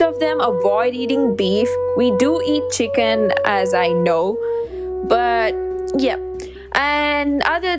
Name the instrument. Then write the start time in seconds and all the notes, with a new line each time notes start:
horn
0.00 B4
0.95 A#4
1.37 B4
2.83 C#5
3.50 B4
4.24 A#4
4.69 F#4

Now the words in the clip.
of them avoid eating beef. We do eat chicken as i know but yeah and other